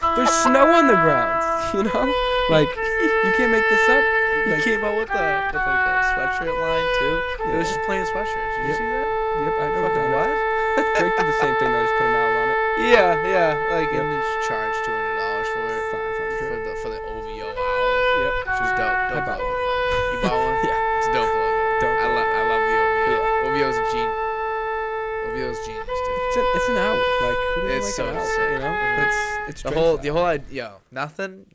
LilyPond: \new Staff \with { instrumentName = "oboe" } { \time 4/4 \tempo 4 = 65 e'2 b'4 a'4~ | a'4. g'8 fis'4 b'4 | a'1~ | a'1~ |
a'2. b'4 | fis'4 b'4 a'2~ | a'1 | b'2~ b'8 a'8 gis'4 | }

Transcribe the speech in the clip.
There's snow on the ground. You know, like you can't make this up. Like came out with a with like a sweatshirt line too. It was just plain sweatshirts. Did you see that? Yep, I don't know. Fucking what? Drake did the same thing though, just put an owl on it. Yeah, yeah. Like Yep. and it's charged two hundred dollars for it Five hundred. for the for the OVO owl, Yep. which is dope. I Dope logo, by the way. You bought one? Yeah. It's a dope logo. Dope I love. I love the OVO. Yeah. OVO's a genius. OVO's genius, dude. It's an it's an owl. Like who doesn't It's like so an owl? sick. You know, And, but like, it's it's The Drake's whole the whole idea, yo, nothing,